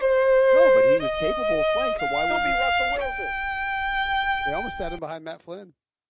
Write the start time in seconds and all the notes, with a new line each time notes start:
0.00 C5
0.99 D#5
1.98 F5
3.00 G5